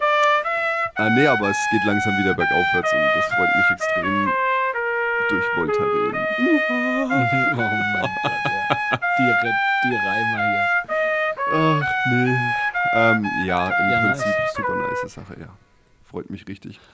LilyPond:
\new Staff \with { instrumentName = "trumpet" } { \time 4/4 \tempo 4 = 127 d''4 e''4 fis''4 gis''4 | fis''4 g''4 dis''4 f''4 | dis''8 cis''8 c''4 ais'2 | gis'4 dis''2 f''4 |
fis''4 gis''2 f''4 | g''4 gis''4 f''4 dis''4 | cis''4 fis''4 gis''4 f''4 | gis''8 fis''16 gis''16 f''4 dis''8. cis''16 b'4 | }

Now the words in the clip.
ah, nee, aber es geht langsam wieder bergaufwärts und das freut mich extrem durch Voltaren. oh mein Gott, ja. Die, die Reimer hier. Ach, nee. Ähm, ja, im Ja, Prinzip nice. super nice Sache, ja. Freut mich richtig.